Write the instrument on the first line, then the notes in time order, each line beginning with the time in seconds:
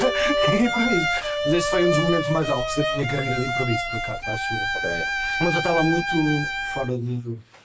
violin
0.00 D5
0.64 F5
1.21 D5
2.41 D#5
3.03 F5
4.21 G5